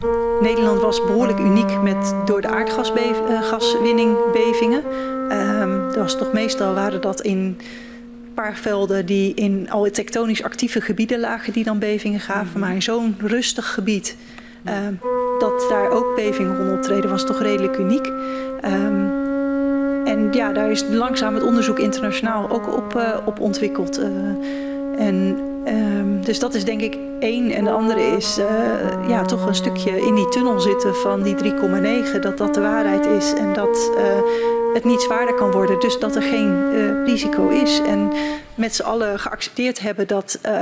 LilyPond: \new Staff \with { instrumentName = "bassoon" } { \time 4/4 \tempo 4 = 50 ais4 g4 a4 ais4 | c'2 ais2~ | ais1~ | ais8 b4 c'2 cis'8~ |
cis'4. c'4 gis4 cis'8~ | cis'2. a8 gis8 | fis4 b4 cis'4 d'4 | ais4 b4 cis'4 d'4 | }